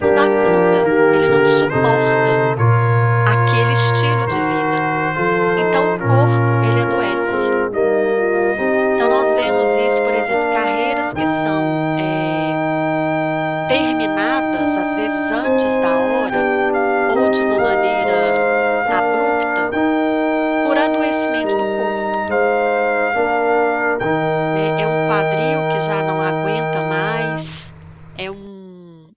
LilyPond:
<<
  \new Staff \with { instrumentName = "trumpet" } { \time 4/4 \tempo 4 = 70 g'4 ais'4 c''4 cis''4~ | cis''4 c''2 ais'4~ | ais'4 dis''2 f''4~ | f''4 g''2.~ |
g''2 gis''4 g''8 f''8 | dis''8 f''2~ f''8 g''4~ | g''4 ais''4 f''2 | g''1 | }
  \new Staff \with { instrumentName = "horn" } { \time 4/4 d'4 g'4 a'4 ais'4~ | ais'2 a'4 f'4~ | f'4 dis'8 f'8 g'4 c''4 | ais'1~ |
ais'2 c''4 g'4~ | g'4 c''4 ais'2~ | ais'2 c''4 ais'4~ | ais'1 | }
  \new Staff \with { instrumentName = "trombone" } { \time 4/4 ais2 dis'4 f'4~ | f'4 fis'4 f'8 dis'8 cis'4~ | cis'8 c'8 ais4 dis'2 | d'4 dis'2.~ |
dis'2. d'4 | dis'2 d'4 dis'4~ | dis'2. d'4 | dis'1 | }
  \new Staff \with { instrumentName = "tuba" } { \time 4/4 g8 f8 dis8 d8 c4 ais,4~ | ais,4 dis4 f4 ais,4 | ais8 gis8 g4 c'8 ais8 gis4 | ais4 dis2. |
dis'4 d'4 c'4 b4 | c'8 ais8 gis4 ais4 dis'4~ | dis'4 g4 gis4 ais4 | dis1 | }
>>